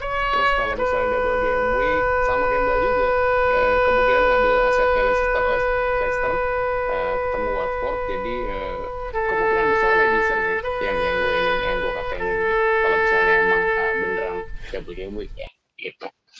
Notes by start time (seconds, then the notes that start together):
0.00 C#5
0.77 B4
9.13 A4
10.63 B4
12.18 A4